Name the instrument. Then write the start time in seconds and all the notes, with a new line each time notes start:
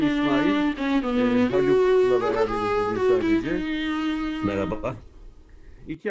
viola
0.00 D4
0.77 C#4
1.02 B3
1.50 F#4
2.20 G#4
2.35 A4
2.47 G#4
2.95 F#4
3.21 E4
3.43 D#4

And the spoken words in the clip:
İsmail, e, Haluk'la beraberiz bugün sadece. Merhaba. İki